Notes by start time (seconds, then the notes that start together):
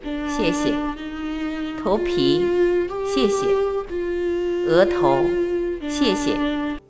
0.04 D4
0.96 D#4
1.95 F4
2.89 G4
3.89 F4
5.80 D4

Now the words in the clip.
谢谢；头皮，谢谢；额头，谢谢；